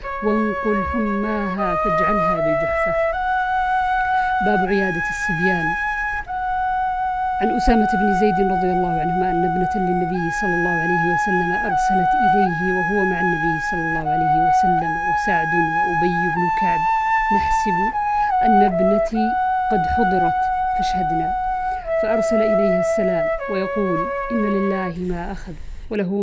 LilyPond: \new Staff \with { instrumentName = "flute" } { \time 4/4 \tempo 4 = 77 cis''2 dis''4 e''4 | fis''2 gis''2 | fis''1~ | fis''4 gis''2 fis''4 |
gis''2 fis''4 gis''4~ | gis''4 a''2 gis''8 fis''8 | e''8 fis''2.~ fis''8 | e''2 cis''2 | }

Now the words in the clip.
وانقل حماها فاجعلها بالجحفة. باب عيادة الصبيان. عن أسامة بن زيد رضي الله عنهما أن ابنة للنبي صلى الله عليه وسلم أرسلت إليه وهو مع النبي صلى الله عليه وسلم وسعد وأبي بن كعب. نحسب أن ابنتي قد حضرت فاشهدنا. فأرسل إليها السلام ويقول إن لله ما أخذ وله